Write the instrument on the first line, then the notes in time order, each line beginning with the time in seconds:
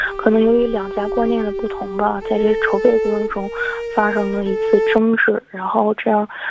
viola
0.05 G4
2.21 A4
3.33 A#4
4.44 A4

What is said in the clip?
可能由于两家观念的不同吧，在这筹备过程中发生了一次争执，然后这样